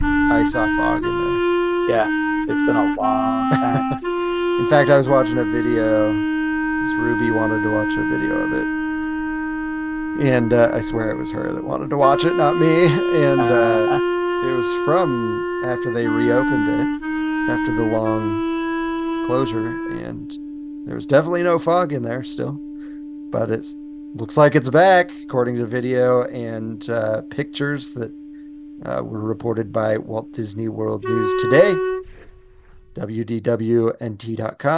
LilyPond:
\new Staff \with { instrumentName = "clarinet" } { \time 4/4 \tempo 4 = 60 d'8 dis'8 f'4 dis'8 d'8 c'4 | f'4 dis'2.~ | dis'1 | f'1 |
d'4 dis'4 e'2 | d'1~ | d'1~ | d'2. fis'4 | }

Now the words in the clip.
I saw fog in there. Yeah, it's been a long time. In fact, I was watching a video because Ruby wanted to watch a video of it. And uh, I swear it was her that wanted to watch it, not me. And uh, Uh, it was from after they reopened it, after the long closure. And there was definitely no fog in there still, but it looks like it's back, according to video and uh, pictures that uh, were reported by Walt Disney World News today, WDWNT.com.